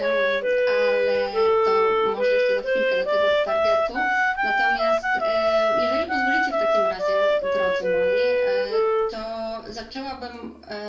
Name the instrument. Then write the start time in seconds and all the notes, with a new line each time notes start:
clarinet
0.00 C#5
0.42 B4
1.33 A4
2.17 B4
2.63 C5
3.05 D5
3.46 E5
3.94 F#5
4.36 G5
4.78 E5
5.02 F#5
5.19 E5
6.08 F#5
6.50 E5
6.98 D5
7.41 C#5
7.82 B4
8.69 A4